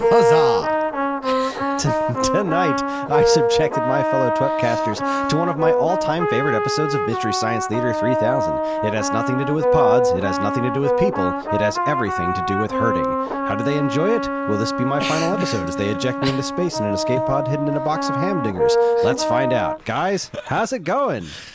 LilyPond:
\new Staff \with { instrumentName = "trombone" } { \time 4/4 \tempo 4 = 97 ais4 dis'8 cis'8 c'8 cis'8 dis'8 c'8 | cis'4 ais4 dis'2 | cis'4 b8 dis'8 gis'4. fis'8~ | fis'8 dis'2 cis'4 b8~ |
b8 cis'4 b8 cis'8 dis'8 f'8 fis'8~ | fis'8 c'4 cis'2~ cis'8~ | cis'2. dis'4~ | dis'4 cis'4 ais4 dis'4 | }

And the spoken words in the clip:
Huzzah! T- Tonight, I subjected my fellow Twepcasters to one of my all time favorite episodes of Mystery Science Theater 3000. It has nothing to do with pods, it has nothing to do with people, it has everything to do with hurting. How do they enjoy it? Will this be my final episode as they eject me into space in an escape pod hidden in a box of hamdingers? Let's find out. Guys, how's it going?